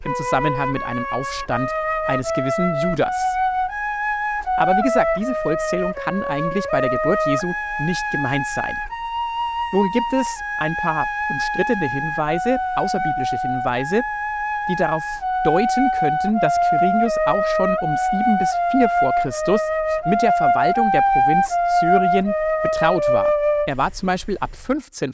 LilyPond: \new Staff \with { instrumentName = "flute" } { \time 4/4 \tempo 4 = 81 b'4 cis''4 dis''4 e''4 | fis''4 gis''4 fis''8 e''8 dis''4 | cis''4 dis''4 gis''2 | ais''2 gis''2~ |
gis''8 fis''2 gis''4.~ | gis''8 fis''4. f''4 dis''4 | fis''4 f''4 dis''4 f''4 | g''4 f''4 dis''4 d''4 | }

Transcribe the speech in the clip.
im Zusammenhang mit einem Aufstand eines gewissen Judas. Aber wie gesagt, diese Volkszählung kann eigentlich bei der Geburt Jesu nicht gemeint sein. Nun gibt es ein paar umstrittene Hinweise, außerbiblische Hinweise, die darauf deuten könnten, dass Quirinius auch schon um 7 bis 4 vor Christus mit der Verwaltung der Provinz Syrien betraut war. Er war zum Beispiel ab 15